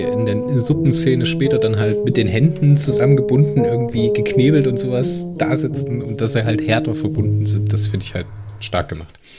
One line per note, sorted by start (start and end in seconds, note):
0.00 0.71 B3
0.72 1.44 E3
1.44 1.75 A3
1.75 2.11 G#3
2.11 2.83 F#3
2.86 3.56 G#3
3.56 3.92 A#3
3.96 4.30 G#3
4.30 5.00 G3
5.00 5.35 F3
5.35 5.70 D#3
5.72 6.43 C#3
6.43 7.14 D#3
7.15 7.87 G#2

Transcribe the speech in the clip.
in der Suppenszene später dann halt mit den Händen zusammengebunden irgendwie geknebelt und sowas da sitzen und dass sie halt härter verbunden sind. Das finde ich halt stark gemacht.